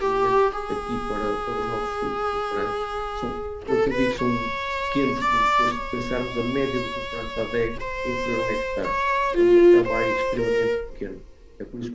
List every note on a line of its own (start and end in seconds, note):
0.00 0.52 G4
0.52 3.62 G#4
3.67 3.90 A4
3.90 4.16 B4
4.18 5.21 C#5
5.21 5.71 D5
5.71 7.78 C#5
7.79 8.83 C5
8.83 9.34 C#5
9.34 9.85 F4
9.85 10.36 C5
10.37 10.89 A#4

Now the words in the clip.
vinha aqui para, para os nossos cooperantes. São, é o que eu digo, são pequenos produtores. Se pensarmos a média do cooperante da ADEG é inferior a um hectare. É uma, é uma área extremamente pequena. É por isso